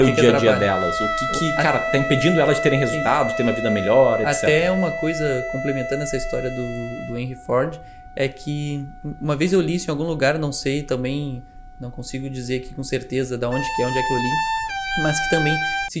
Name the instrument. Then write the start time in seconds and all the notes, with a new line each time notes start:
violin
0.02 E5
7.22 F#5
13.51 A5
14.69 G5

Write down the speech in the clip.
o, O que que dia a dia delas. O que, que A- cara, tá impedindo elas de terem resultado, ter uma vida melhor, etc. Até uma coisa, complementando essa história do, do Henry Ford, é que uma vez eu li isso em algum lugar, não sei, também não consigo dizer aqui com certeza de onde que é, onde é que eu li, mas que também se